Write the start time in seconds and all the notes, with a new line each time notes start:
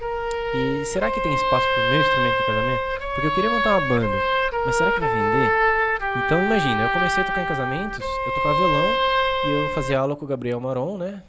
0.00 A#4
1.00 C5
3.00 C#5
4.01 C5
4.51 A#4
5.00 A4
5.99 G4
8.00 C5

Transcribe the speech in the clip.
E será que tem espaço pro meu instrumento em casamento? Porque eu queria montar uma banda, mas será que vai vender? Então imagina, eu comecei a tocar em casamentos, eu tocava violão e eu fazia aula com o Gabriel Maron, né?